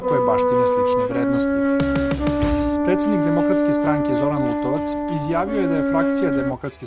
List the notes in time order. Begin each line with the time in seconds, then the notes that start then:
0.00 B3
1.08 C#4
2.17 D4
5.44 C#4